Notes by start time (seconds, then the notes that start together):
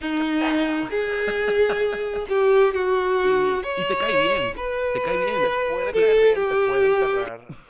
0.01 D#4
0.90 G#4
2.28 G4
2.74 F#4
3.63 C#5
4.56 B4
5.93 A4
6.35 G4